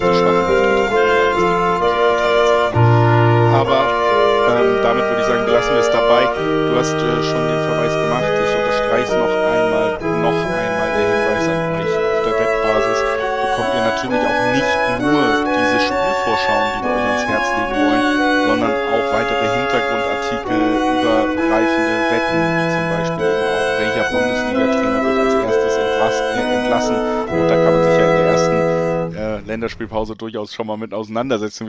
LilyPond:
<<
  \new Staff \with { instrumentName = "violin" } { \time 4/4 \tempo 4 = 66 f''2 d''4 ais'4 | d''4 dis''4 d''4 dis''4~ | dis''2. gis''4~ | gis''4 e''4. fis''4 gis''8~ |
gis''8 fis''8 gis''8 a''4 gis''4 fis''8~ | fis''8 f''2 fis''4 gis''8~ | gis''4. fis''4. e''4 | fis''2 e''2 | }
  \new Staff \with { instrumentName = "clarinet" } { \time 4/4 a'8 ais'8 c''8 a'8 ais'4 f'4 | ais'1~ | ais'4 b'4 ais'4 gis'8 b'8~ | b'4. cis''2 b'8~ |
b'8 a'8 b'8 cis''4 d''8 cis''4 | b'8 cis''2 b'4.~ | b'4. c''4 b'4 g'8 | c''4 b'8 a'8 gis'2 | }
  \new Staff \with { instrumentName = "trombone" } { \time 4/4 c'4 f'2 d'4 | f'4 g'4 gis'8 f'8 g'4~ | g'4 gis'4 dis'4 e'4~ | e'2 g'8 fis'8 e'8 d'8 |
e'8 fis'2~ fis'8 f'8 fis'8~ | fis'8 gis'2 fis'4 e'8~ | e'2~ e'8 dis'8 e'4~ | e'4 dis'4 b2 | }
  \new Staff \with { instrumentName = "tuba" } { \time 4/4 f8 g8 a8 f8 ais4 ais,4 | ais8 gis8 g4 ais4 dis4~ | dis4 gis4 fis4 e8 fis8 | gis8 e8 a2 cis'8 b8 |
cis'8 d'4 cis'4 b8 cis'8 d'8~ | d'8 cis'2 dis'4 e'8~ | e'8 e4 a4 b8 c'4 | a4 b4 e2 | }
>>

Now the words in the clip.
die schwachen Auftritte von Ungarn, dass die Quoten so verteilt sind. Ne? Aber Ähm, damit würde ich sagen, belassen wir es dabei. Du hast äh, schon den Verweis gemacht. Ich unterstreiche es noch einmal, noch einmal der Hinweis an euch. Auf der Wettbasis bekommt ihr natürlich auch nicht nur diese Spielvorschauen, die wir euch ans Herz legen wollen, sondern auch weitere Hintergrundartikel, übergreifende Wetten, wie zum Beispiel eben auch, welcher Bundesliga-Trainer wird als erstes äh, entlassen. Auch da kann man sich ja in der ersten äh, Länderspielpause durchaus schon mal mit auseinandersetzen.